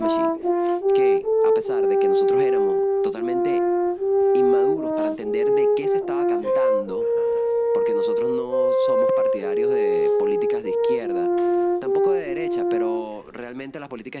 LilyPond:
\new Staff \with { instrumentName = "horn" } { \time 4/4 \tempo 4 = 147 e'4 f'4 g'4 a'4 | g'2.~ g'8. f'16~ | f'4.~ f'16 g'2 dis'16~ | dis'8. gis'4. g'8 f'4 c''16~ |
c''8. ais'2.~ ais'16~ | ais'8. c''2~ c''16 gis'4~ | gis'2 ais'4 f'4~ | f'4 g'4 f'2 | }